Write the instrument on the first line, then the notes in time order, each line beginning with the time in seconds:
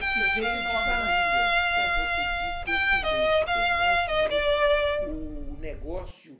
violin
0.00 G5
0.41 F5
2.66 G5
3.03 D#5
3.47 F5
4.07 D#5
4.30 D5